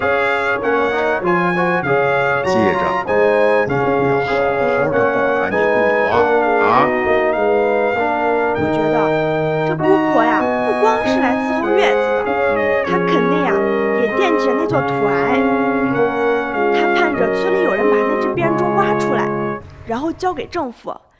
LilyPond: <<
  \new Staff \with { instrumentName = "trumpet" } { \time 4/4 \tempo 4 = 98 f''4 fis''4 gis''4 f''4 | ais''4 gis''4 f''2 | fis''4 gis''4 fis''8 f''8 dis''4 | f''2 g''2 |
ais''4 gis''2 fis''4 | f''8 dis''8 cis''4 dis''2 | f''2 fis''4 f''4 | dis''2 cis''2 | }
  \new Staff \with { instrumentName = "horn" } { \time 4/4 cis''2~ cis''8 c''8 cis''4~ | cis''4 c''4 gis'4 cis''4~ | cis''4 b'4 ais'8 gis'8 fis'4 | b'4 ais'2. |
dis''2. c''4 | cis''4 gis'4 ais'4 gis'4~ | gis'2 ais'4 f'4 | ais'4 gis'8 fis'8 f'2 | }
  \new Staff \with { instrumentName = "trombone" } { \time 4/4 gis'4 cis'8 dis'8 f'8 fis'8 gis'4 | fis'8 f'8 dis'4 cis'4 gis'4 | cis'4 dis'4 d'4 dis'4~ | dis'4 d'4 dis'2 |
fis'2 dis'4 gis'4~ | gis'4 cis'2 c'4 | cis'1~ | cis'4 c'4 gis2 | }
  \new Staff \with { instrumentName = "tuba" } { \time 4/4 cis'4 ais4 f4 cis4 | fis4 gis4 cis16 cis'16 cis8 cis'8 b8 | ais4 gis4 ais4 b8 ais8 | gis4 ais4 dis2 |
dis'4 b4 c'4 gis4 | cis'4 f4 g4 gis4 | cis4 c'4 ais4 gis4 | fis4 gis4 cis2 | }
>>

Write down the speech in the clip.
花枝，记着，以后要好好的报答你姑婆啊。我觉得这姑婆呀，不光是来伺候月子的，嗯，她肯定呀也惦记着那座土癌，嗯。他盼着村里有人把那只编钟挖出来，然后交给政府，